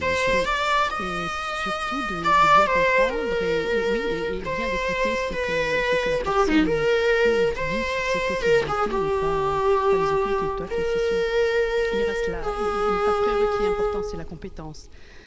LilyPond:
\new Staff \with { instrumentName = "viola" } { \time 4/4 \tempo 4 = 135 c''4 d''4 dis''2~ | dis''4 d''4 c''4 ais'4~ | ais'2 c''2 | b'2 g'8 dis'8 ais'4~ |
ais'4 c''2 ais'8 gis'8 | g'1 | ais'1 | gis'1 | }